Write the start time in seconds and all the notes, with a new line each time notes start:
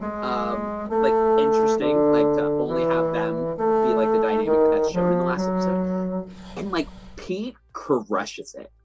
0.00 G#3
0.89 A3
1.79 D3
2.67 E3
3.57 A3
4.45 D#3
4.93 F3
5.36 F#3